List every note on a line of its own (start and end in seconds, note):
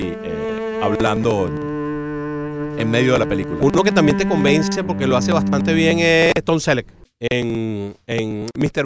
0.00 1.20 A3
1.24 3.63 D3
3.63 4.83 G3
4.84 6.04 G2